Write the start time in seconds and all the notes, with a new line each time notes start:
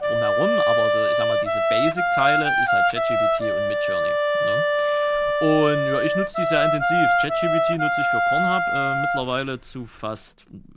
0.00 D5
1.45 E5
1.95 F5
2.43 G5
2.67 F5
2.94 E5
3.40 D5
6.34 E5
6.79 F5
7.28 E5
7.77 F5